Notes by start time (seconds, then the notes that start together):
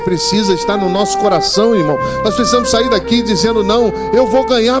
0.00 A#4
0.73 G4
1.53 C5
2.28 D5
2.63 C5
3.02 A#4
3.78 A4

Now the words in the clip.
precisa estar no nosso coração, irmão. Nós precisamos sair daqui dizendo: não, eu vou ganhar